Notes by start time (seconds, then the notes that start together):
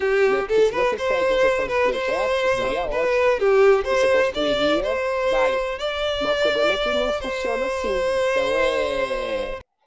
0.00 G4
0.48 A4
0.72 B4
0.98 C5
1.68 B4
1.92 C5
2.91 B4
3.39 G4
3.84 C5
4.34 D5
4.83 C5
5.78 D5
7.20 C5